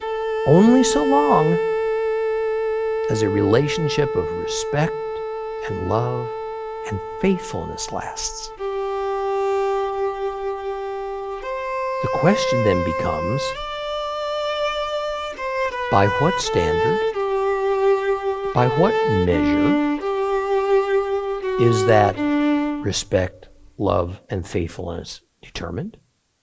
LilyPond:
\new Staff \with { instrumentName = "violin" } { \time 4/4 \tempo 4 = 84 a'1~ | a'1~ | a'1 | g'1 |
c''2. d''4~ | d''4. c''8 b'4 a'4 | g'2 a'4 d'4 | g'2 fis'4 d'4 | }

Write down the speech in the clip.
only so long as a relationship of respect and love and faithfulness lasts. The question then becomes by what standard, by what measure is that respect, love, and faithfulness determined?